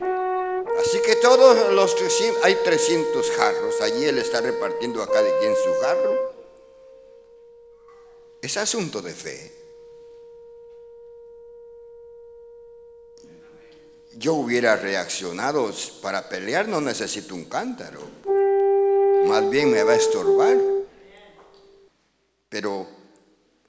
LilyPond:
\new Staff \with { instrumentName = "horn" } { \time 4/4 \tempo 4 = 92 fis'4 ais'2.~ | ais'2.~ ais'8. c''16~ | c''4.~ c''16 ais'2~ ais'16~ | ais'1~ |
ais'1~ | ais'1~ | ais'1 | g'2 a'4 g'4 | }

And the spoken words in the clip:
Así que todos los 300, hay 300 jarros, allí él está repartiendo a cada quien su jarro. Es asunto de fe. Yo hubiera reaccionado, para pelear no necesito un cántaro, más bien me va a estorbar. Pero